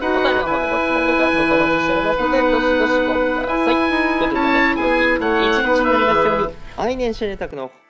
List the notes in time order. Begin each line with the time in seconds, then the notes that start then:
0.00 D#4 F#4 B4 F#5
0.44 E4 G#5
1.32 E3
2.16 B3 D#4 F#5
3.45 E4 G#5
3.89 D#4
4.32 C#4 C#5 A5
4.76 B3 G#4 G#5
5.19 A3 C#5 F#5
5.61 B3 D#4 B4
5.83 E5
6.05 E3 G#4